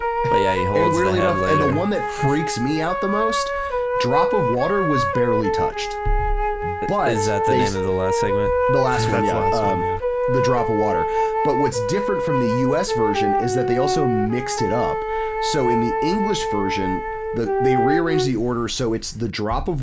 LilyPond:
\new Staff \with { instrumentName = "flute" } { \time 4/4 \tempo 4 = 105 ais'4 b'4 cis''4 gis'4~ | gis'4 cis''4. b'4. | cis''4 b'8 a'8 gis'2~ | gis'8 a'4 ais'4 b'4 a'8~ |
a'4. b'4 a'4.~ | a'8 b'2 a'8 g'8 fis'8~ | fis'4 gis'8 a'2~ a'8~ | a'2~ a'8 g'4 fis'8 | }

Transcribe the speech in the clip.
but yeah, he and holds the weirdly head enough, later. and the one that freaks me out the most, drop of water was barely touched. But is that the they- name of the last segment? the last one? Yeah, the last um, one, yeah. the drop of water. But what's different from the US version is that they also mixed it up. So in the English version, the they rearranged the order so it's the drop of